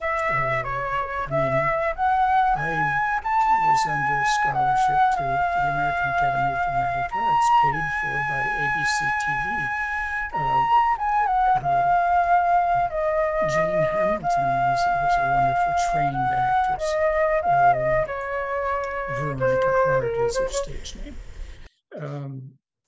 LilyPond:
\new Staff \with { instrumentName = "flute" } { \time 4/4 \tempo 4 = 93 e''4 cis''4 e''4 fis''4 | gis''4 a''4 gis''4 fis''4 | f''2. ais''4 | gis''1 |
ais''4 gis''8 fis''8 f''2 | dis''2 f''2~ | f''4 fis''4 dis''4 f''8 dis''8 | cis''2 c''4 ais'8 c''16 cis''16 | }